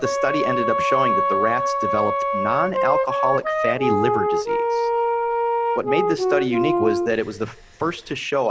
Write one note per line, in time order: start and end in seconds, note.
0.00 2.72 C#5
2.72 3.06 C5
3.06 3.40 C#5
3.43 3.75 D#5
3.75 4.43 G#4
4.44 5.80 A#4
5.82 6.15 G#4
6.15 6.47 F#4
6.47 7.15 F4